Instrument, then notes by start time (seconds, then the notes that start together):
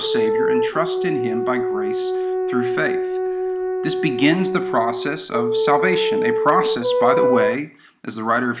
horn
0.00 A4
0.72 F#4
5.31 A4
6.81 B4